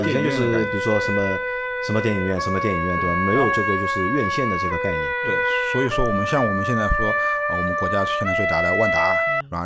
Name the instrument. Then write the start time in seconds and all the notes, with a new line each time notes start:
trumpet
0.02 B4
2.36 C#5
4.70 B4
5.89 D5
8.25 E5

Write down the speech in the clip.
以前就是比如说什么。什么电影院？什么电影院？对吧？没有这个就是院线的这个概念。对，所以说我们像我们现在说，呃，我们国家现在最大的万达，是吧？